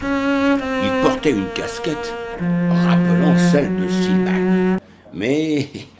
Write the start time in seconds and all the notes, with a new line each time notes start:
0.01 C#4
0.59 C4
1.17 A#3
2.39 F3
3.63 F#3